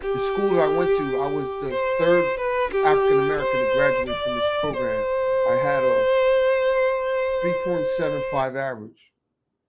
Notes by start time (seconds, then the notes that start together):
0.02 G4
1.70 C5
2.37 B4
2.71 G4
3.38 C5
4.06 D5
4.73 C5